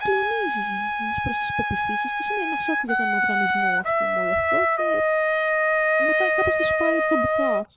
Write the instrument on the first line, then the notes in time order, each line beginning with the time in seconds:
trumpet
0.00 G#5
2.87 F#5
3.84 E5
4.77 D#5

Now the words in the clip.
κλονίζει ως προς τις πεπιθήσεις τους. Είναι ένα σοκ για τον οργανισμό, ας πούμε, όλο αυτό και μετά κάπως τους πάει ο τσαμπουκάς,